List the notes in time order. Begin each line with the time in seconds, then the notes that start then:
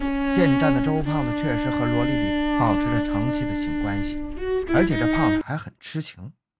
0.00 C#4
1.05 D4
4.37 F#4
4.68 E4
4.90 D#4